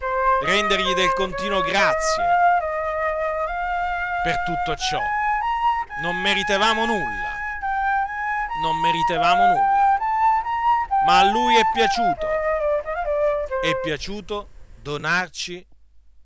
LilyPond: \new Staff \with { instrumentName = "flute" } { \time 4/4 \tempo 4 = 138 c''4 dis''4 c''4 cis''4 | dis''4 f''4 dis''2 | f''2. fis''8 gis''8~ | gis''8 ais''4 gis''2~ gis''8~ |
gis''4. g''4 gis''4 ais''8~ | ais''4 f''4 g''4 a''4 | ais''4 g''4 a''4 g''8 f''8 | dis''4 d''8 dis''16 f''16 d''4 c''4 | }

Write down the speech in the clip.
rendergli del continuo grazie per tutto ciò. Non meritevamo nulla, non meritevamo nulla, ma a lui è piaciuto, è piaciuto donarci